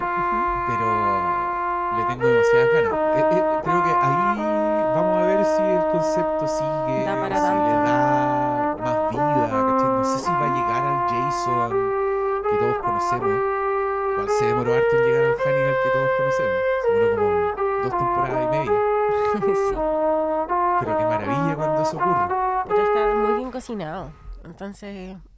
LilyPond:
\new Staff \with { instrumentName = "trombone" } { \time 4/4 \tempo 4 = 82 f'2. ais'4 | dis'4 f'4 dis'2~ | dis'2 d'2 | dis'8 d'8 c'4 f'2 |
g'4 gis'8 f'8 g'4. gis'8 | ais'4 c''2 ais'8 gis'8 | g'8 f'8 dis'8 gis'4 g'8 dis'4 | f'8 dis'8 cis'8 dis'8 f'8 fis'8 gis'4 | }